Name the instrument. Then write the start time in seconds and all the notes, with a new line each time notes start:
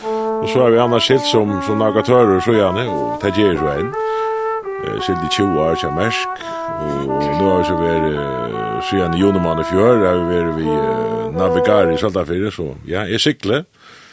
trombone
0.00 A3
0.74 E4
1.08 D4
1.44 C#4
2.12 F#4
2.50 E4
2.85 D4
3.19 E4
3.56 F#4
3.75 G4
3.92 A4
4.62 G4
4.98 F#4
6.39 E4
7.06 D4
8.15 E4
8.51 F#4
9.19 E4
10.61 A3
11.32 B3